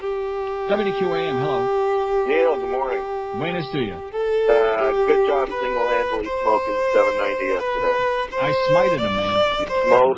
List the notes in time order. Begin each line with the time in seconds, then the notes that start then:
0.00 G4
4.11 A4
4.78 G4
5.50 B4
6.24 C5
7.59 B4
8.31 C5
8.97 D5
9.68 C5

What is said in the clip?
WQAM. Hello. Neil, good morning. Buenos to you. Uh, good job single-handedly smoking 790 yesterday. I smited him, man. You smote